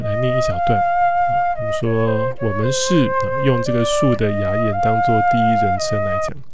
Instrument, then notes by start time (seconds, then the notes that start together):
flute
0.00 D#5
0.51 F5
1.55 D#5
1.85 C#5
2.06 C5
2.38 C#5
2.63 C5
3.65 D5
4.19 D#5
4.72 F5
5.77 D#5